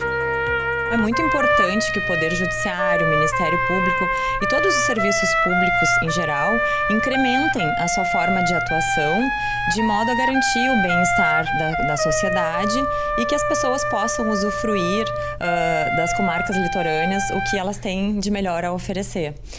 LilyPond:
\new Staff \with { instrumentName = "trumpet" } { \time 4/4 \tempo 4 = 109 ais'2 c''8 d''8 dis''4~ | dis''4 d''4 c''2 | d''4 e''4 f''4 d''4~ | d''4 g''8. f''2 g''16~ |
g''8. gis''4 ais''4 g''4 f''16~ | f''8. g''8 f''8 dis''4 d''4~ d''16~ | d''1 | f''2 g''2 | }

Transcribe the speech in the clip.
É muito importante que o Poder Judiciário, o Ministério Público e todos os serviços públicos em geral incrementem a sua forma de atuação de modo a garantir o bem-estar da, da sociedade e que as pessoas possam usufruir uh, das comarcas litorâneas o que elas têm de melhor a oferecer.